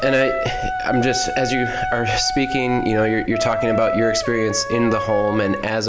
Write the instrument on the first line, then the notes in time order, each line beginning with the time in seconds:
flute
0.00 E5
0.46 F#5
3.30 E5
4.23 C#5